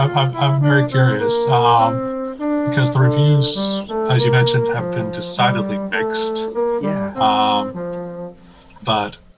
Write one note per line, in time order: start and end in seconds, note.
0.00 0.30 F4
0.33 0.60 E4
0.60 0.90 D4
0.90 1.18 C4
1.18 1.76 A#3
1.76 2.36 C4
2.38 2.96 D4
2.96 3.54 D3
3.54 3.84 G3
3.88 4.17 A3
4.17 4.76 A#3
4.77 5.36 F3
5.36 5.91 G3
5.91 6.51 A3
6.53 6.81 A#3
6.81 7.11 G3
7.14 7.73 C4
7.73 8.32 F3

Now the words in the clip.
I've, I'm very curious um, because the reviews, as you mentioned, have been decidedly mixed. Yeah. Um, but